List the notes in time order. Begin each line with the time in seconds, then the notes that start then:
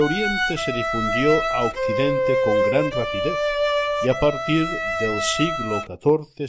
0.00 F#5
0.56 E5
1.74 C5
2.91 D5
4.09 E5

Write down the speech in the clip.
Oriente se difundió a Occidente con gran rapidez y a partir del siglo XIV